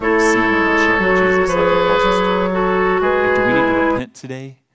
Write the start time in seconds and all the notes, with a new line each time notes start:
0.00 A3 E4 A4 C#5
0.50 G#3
0.98 F#3 F#4
1.46 F3 B4
1.53 G#4
2.03 F#3
2.51 F#4 A4
3.00 G#3 G#4 B4
3.48 E4